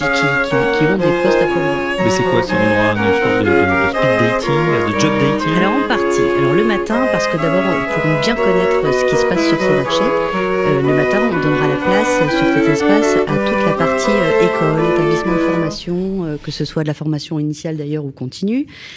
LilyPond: <<
  \new Staff \with { instrumentName = "trumpet" } { \time 4/4 \tempo 4 = 122 f''4 fis''4 gis''2 | ais''4 gis''4 fis''4 f''4 | dis''4 cis''2 c''4 | cis''2 dis''4 e''4~ |
e''2 dis''4 e''8 dis''8 | cis''2 dis''4 b'4 | fis''4 g''8. e''16 fis''8 e''8 d''4 | e''2 d''2 | }
  \new Staff \with { instrumentName = "violin" } { \time 4/4 cis''2 c''4 cis''4~ | cis''4 c''4 ais'4 gis'8 ais'8 | c''4 f'4 ais'4 gis'4~ | gis'2 c''4 cis''4 |
b'4 cis''4 b'2~ | b'4 ais'4 b'4 fis'4 | b'4. a'4. b'4 | c''2 b'8 a'8 b'4 | }
  \new Staff \with { instrumentName = "viola" } { \time 4/4 gis'4 cis'8 dis'8 f'2 | fis'4 dis'4 cis'8 dis'8 f'8 g'8 | gis'4 ais'4 dis'2 | f'2 gis'2~ |
gis'4 fis'2 e'8 fis'8 | gis'4 fis'2 d'4~ | d'4 e'4 d'8 fis'8 g'4~ | g'4 a'8 g'8 f'4 e'4 | }
  \new Staff \with { instrumentName = "bassoon" } { \time 4/4 cis'4 ais4 f8 dis8 cis4 | fis8 f8 fis8 gis8 ais8 c'8 cis'4 | c'4 ais8 gis8 g4 gis4 | cis2 gis4 cis'4 |
gis4 ais4 b8 ais8 gis8 fis8 | e4 fis4 b,2 | b4 cis'4 d'4 g4 | c'8 b8 a2 gis4 | }
>>